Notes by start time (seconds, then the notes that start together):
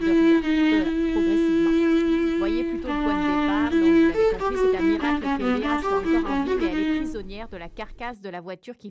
0.00 E4
0.42 D#4
0.83 E4
2.86 D4
3.71 E4
4.14 A4
4.39 G4
4.55 F#4
4.78 E4
5.00 D4
5.22 C#4
5.40 B3
5.62 D4
5.82 G4
6.04 E4
6.26 C#4
6.47 F#4
6.59 E4
6.70 D#4